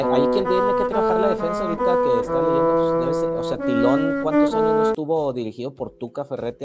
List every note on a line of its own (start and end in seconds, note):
0.00 0.43 B2
0.43 0.89 B3
0.91 1.36 A3
1.38 1.77 G#3
1.77 2.22 B3
2.26 3.57 E3
3.57 4.25 C#4
4.30 4.50 D4
4.50 4.95 A3